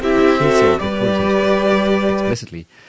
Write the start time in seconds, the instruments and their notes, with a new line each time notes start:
0.00 cello C4, viola E4, violin G4 E5
0.40 viola F#4, violin A4
0.78 cello G3, viola G4, violin B4 D5